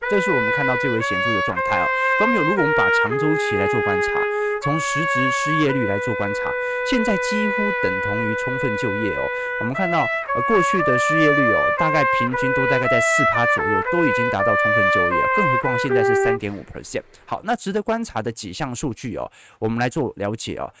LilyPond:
\new Staff \with { instrumentName = "trumpet" } { \time 4/4 \tempo 4 = 117 b'2 cis''4 c''4~ | c''4 ais'4 gis'2~ | gis'4 cis''2 b'4~ | b'1~ |
b'2. e''4 | cis''4 d''2 c''4 | b'4 e''4 d''8 a'8 b'4 | d''4. c''4 b'8 g'4 | }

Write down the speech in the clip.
这是我们看到最为显著的状态哦。观众朋友，如果我们把长周期来做观察，从实质失业率来做观察，现在几乎等同于充分就业哦。我们看到，呃，过去的失业率哦，大概平均都大概在四趴左右，都已经达到。充分就业，更何况现在是三点五 percent。好，那值得观察的几项数据哦，我们来做了解哦。